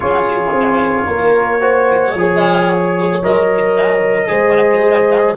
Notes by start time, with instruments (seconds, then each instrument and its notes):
0.00 tuba C#4, trombone F4, horn G#4, trumpet C#5
0.51 tuba C4
1.07 tuba A#3, horn A#4
1.60 trombone F#4, horn C5
2.14 tuba F3, trombone G#4, horn C#5
3.22 tuba F#3, trombone A#4, trumpet D#5
4.27 tuba G#3, trombone G#4, horn C5